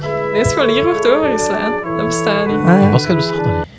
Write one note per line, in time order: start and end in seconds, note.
0.00 0.59 G#3
0.00 1.21 E4
0.00 0.61 B4
0.00 0.60 E5
0.59 0.89 A3
0.59 1.53 A4
0.59 1.21 C#5
0.91 1.22 G#3
1.21 1.82 F#3
1.21 1.82 D4
1.21 1.84 D5
1.53 1.84 G#4
1.82 2.43 E3
1.82 2.43 E4
1.82 3.05 A4
1.82 2.45 C#5
2.43 3.07 D3
2.43 3.04 F#4
2.43 3.64 B4
3.04 3.64 E3
3.04 3.35 E4
3.04 3.64 G#4
3.37 3.64 D4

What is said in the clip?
Nee, scholier wordt overgeslaan. Dat bestaat niet. Ah, in ja. basket bestaat dat niet.